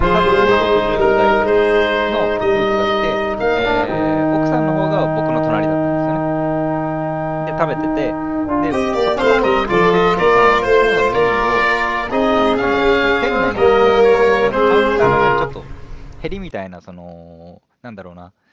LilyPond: <<
  \new Staff \with { instrumentName = "oboe" } { \time 4/4 \tempo 4 = 124 c''2 ais'4 c''4~ | c''4 dis''2 f''4 | g''1~ | g''1~ |
g''2. f''8 dis''8 | d''8 dis''8 d''4 c''4 d''4~ | d''4 dis''4 f''2 | dis''4 cis''4 c''4 ais'4 | }
  \new Staff \with { instrumentName = "violin" } { \time 4/4 gis'2 ais'4 gis'4~ | gis'4 ais'2.~ | ais'1~ | ais'1~ |
ais'2 dis''8 d''8 c''8 ais'8 | a'4 ais'4 c''4 ais'4~ | ais'4 gis'2. | ais'2 gis'2 | }
  \new Staff \with { instrumentName = "trombone" } { \time 4/4 f'4 dis'2.~ | dis'2.~ dis'8 d'8 | dis'1~ | dis'1~ |
dis'4. f'8 g'4 c'4 | f'1~ | f'4 dis'4 cis'4. c'8 | ais2 c'4 f'4 | }
  \new Staff \with { instrumentName = "tuba" } { \time 4/4 f8 g8 gis4 g4 gis4~ | gis4 g2 ais4 | dis1~ | dis1 |
dis'4. d'8 c'8 ais8 a8 g8 | f4 ais4 a4 ais4~ | ais4 c'4 cis'2 | g2 gis4 cis4 | }
>>